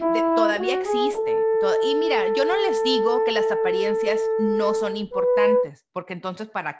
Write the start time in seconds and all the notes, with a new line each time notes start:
0.00 E4
0.58 F#4
0.84 G#4
1.14 A4
5.11 B4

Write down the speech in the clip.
todavía existe. y mira, yo no les digo que las apariencias no son importantes, porque entonces, ¿para